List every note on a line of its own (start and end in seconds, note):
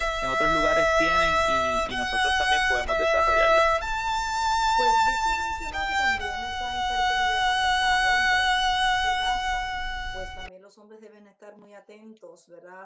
0.00 1.88 E5
1.90 2.86 F#5
2.88 3.81 E5
3.81 5.71 A5
5.73 6.19 G5
6.19 10.48 F#5